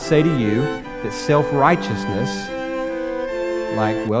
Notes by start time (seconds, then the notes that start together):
0.00 C4 E4 G4 E5
0.39 A4 F#5
0.80 B3 D4 B4 G5
1.65 G3
2.46 C4 E4 C5
2.87 B3
3.26 A3 F4 A5
3.67 E4